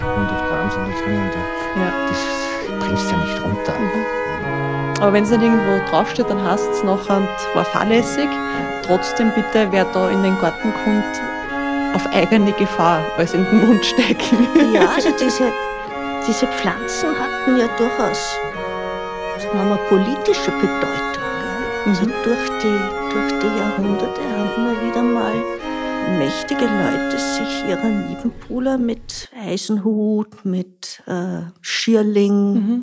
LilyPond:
<<
  \new Staff \with { instrumentName = "violin" } { \time 4/4 \tempo 4 = 68 b'2 cis''4 dis''4 | b'4 ais'2 gis'4 | dis''4 f''2 fis''4~ | fis''4 f''4 dis''4 fis''8 ais''8 |
gis''2 f''4 fis''4 | f''4 dis''2 f''4 | fis''4 gis''8 fis''8 f''4 dis''4 | cis''4 dis''4 f''2 | }
  \new Staff \with { instrumentName = "oboe" } { \time 4/4 fis'4 gis'2 ais'4 | gis'2 g'4 dis'4 | c''4 cis''4 gis'4 ais'4 | gis'2 c''4 cis''4 |
dis''4 c''4 cis''2~ | cis''2 c''4 cis''4~ | cis''4 dis''4 cis''8 c''8 ais'4~ | ais'4 gis'2. | }
  \new Staff \with { instrumentName = "saxophone" } { \time 4/4 dis'4 e'2 dis'4~ | dis'4 e'4 dis'8 cis'8 b4 | gis'2 cis'2 | dis'4 cis'4 gis'4 fis'8 f'8 |
dis'4 gis'2 fis'4 | gis'4 ais'4 gis'2 | ais'4 gis'2 fis'4 | f'4 dis'4 cis'2 | }
  \new Staff \with { instrumentName = "double bass" } { \time 4/4 b4 e'8 dis'8 cis'4 g4 | gis4 cis4 dis4 gis4~ | gis4 cis'4 b4 ais4 | c'4 cis'4 gis4 ais4 |
c'4 gis4 cis'8 c'8 ais4 | gis4 fis4 gis4 cis'4 | c'8 ais8 c'4 cis'4 fis8 gis8 | ais4 c'4 cis'2 | }
>>